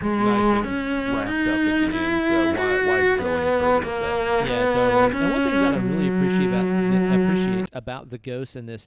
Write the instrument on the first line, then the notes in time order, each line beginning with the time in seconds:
cello
0.01 G#3
0.64 C#4
1.26 D#4
1.91 E4
2.57 F#4
3.18 B3
3.83 A#3
4.47 B3
5.12 C#4
5.74 F#3